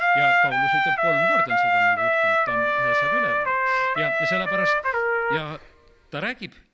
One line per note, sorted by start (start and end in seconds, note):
0.00 0.50 F5
0.50 0.97 G5
0.97 1.47 E5
1.49 1.96 F5
1.96 2.46 E5
2.46 3.45 D5
3.46 3.95 C5
3.95 4.44 E5
4.45 4.82 D5
4.84 4.93 C5
4.93 5.42 A#4